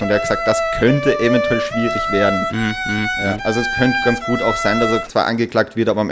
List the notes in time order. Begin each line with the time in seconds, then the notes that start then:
0.00 E5
0.86 D5
1.70 E5
2.53 F#5
3.38 G5
4.20 E5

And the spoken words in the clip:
Und er hat gesagt, das könnte eventuell schwierig werden. ja, also es könnte ganz gut auch sein, dass er zwar angeklagt wird, aber am